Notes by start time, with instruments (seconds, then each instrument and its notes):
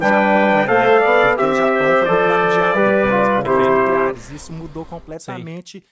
0.00 bassoon G3, trombone D4, clarinet B4, trumpet G5
0.67 bassoon A3, trombone A4, clarinet C5, trumpet F5
0.99 bassoon B3, clarinet D5
1.36 bassoon C4, trombone G4, clarinet E5, trumpet E5
1.72 clarinet C5
2.05 bassoon F3, trombone A4, trumpet D5
2.73 bassoon G3, trombone G4, clarinet B4
3.10 trombone F4
3.43 bassoon C3, trombone E4, clarinet G4, trumpet C5